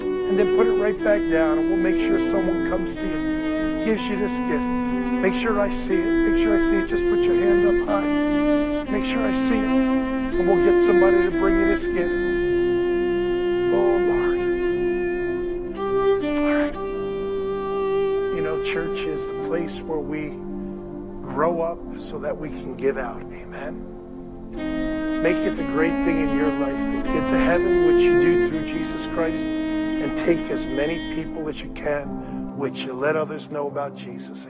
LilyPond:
\new Staff \with { instrumentName = "viola" } { \time 4/4 \tempo 4 = 61 fis'4 e'2 dis'4 | b2 e'4 f'4 | d'4 c'4. f'4 e'8 | f'1 |
g'8 d'8 g'2. | f'1~ | f'4 dis'4 cis'4. c'8 | f'4 dis'2. | }